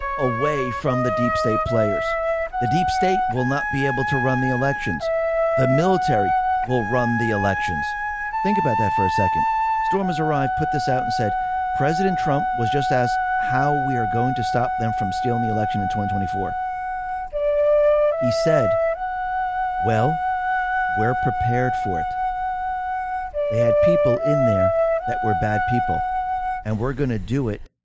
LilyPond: \new Staff \with { instrumentName = "flute" } { \time 4/4 \tempo 4 = 72 cis''4 dis''4 e''4 fis''4 | gis''2 e''4 fis''4 | gis''2 a''2 | fis''1~ |
fis''1~ | fis''8. d''4 e''4 fis''4~ fis''16~ | fis''1 | d''4 e''4 fis''2 | }